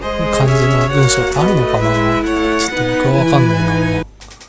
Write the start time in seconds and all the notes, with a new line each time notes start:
0.00 G#3 G#4 C5 D#5
0.44 C#4 C#5 E5
0.89 A#3 F#4 F#5
1.35 B3 B4 D#5
1.59 A3
1.79 G#3 E4 E5
2.23 A3 C#5 F#5
2.70 B3 D#4 B4
3.11 E3 E4 G#5
3.60 D#4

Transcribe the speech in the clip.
感じの文章ってあるのかな？ちょっと僕は分かんないなあんま。